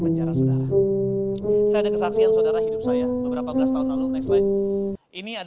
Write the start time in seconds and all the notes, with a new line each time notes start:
0.00 E3
0.33 C3
0.70 G3
1.42 G#3
2.13 A3
2.84 B3
3.53 C4
4.27 G3